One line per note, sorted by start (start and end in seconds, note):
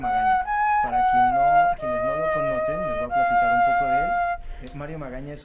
0.00 0.44 F#5
0.44 0.88 G#5
0.89 1.31 F#5
1.31 1.75 F5
1.78 3.08 D#5
3.08 4.41 F5